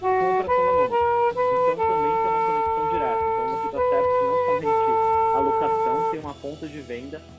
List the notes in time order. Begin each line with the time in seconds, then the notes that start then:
0.01 F#4
0.46 B4
0.89 A#4
1.34 B4
1.76 A4
3.74 B4
4.61 A4